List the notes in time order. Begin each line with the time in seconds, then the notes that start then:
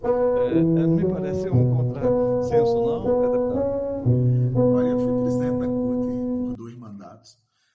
0.03 B3
0.50 E3
1.01 F#3
1.51 B2
2.01 B3
2.50 A#3
3.04 B3
3.54 C#4
4.05 B2
4.55 B3